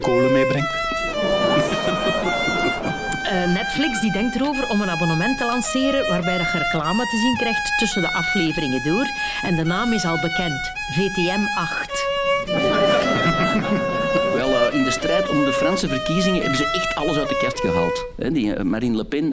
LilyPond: \new Staff \with { instrumentName = "violin" } { \time 4/4 \tempo 4 = 106 c''4 e''4 d''4 dis''4 | f''4 g''2. | gis''2 dis''4 f''4 | ais''4 gis''4 fis''4 gis''4~ |
gis''4 fis''2 gis''4~ | gis''4 cis''4 d''4 e''4 | cis''4. d''8 e''8 d''8 cis''4 | dis''4 e''4 dis''8 cis''8 b'4 | }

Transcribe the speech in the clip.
kolen meebrengt. Uh, Netflix die denkt erover om een abonnement te lanceren waarbij dat je reclame te zien krijgt tussen de afleveringen door. En de naam is al bekend. VTM 8. Wel, eh, in de strijd om de Franse verkiezingen hebben ze echt alles uit de kast gehaald. Die, eh, Marine Le Pen